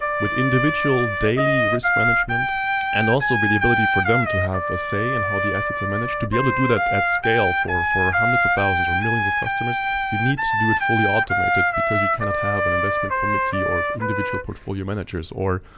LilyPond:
\new Staff \with { instrumentName = "trumpet" } { \time 4/4 \tempo 4 = 133 d''2. dis''4 | f''4 g''2 gis''4 | g''4 f''8 dis''8 d''2~ | d''2 c''4 f''4 |
g''4 gis''4 f''4 g''4 | gis''4 g''2 a''4 | g''4 f''4 e''4 d''4~ | d''4 c''4 d''4 b'4 | }